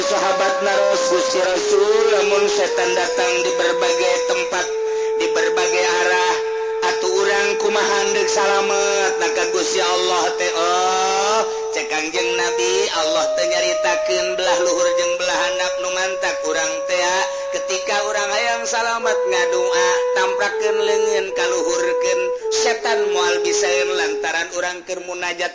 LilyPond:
\new Staff \with { instrumentName = "horn" } { \time 4/4 \tempo 4 = 79 cis''4 c''4 gis'4. ais'8 | b'2 a'2~ | a'1~ | a'1 |
ais'4 dis''2 c''4 | cis''1~ | cis''4 b'2 a'4 | b'4. a'8 gis'2 | }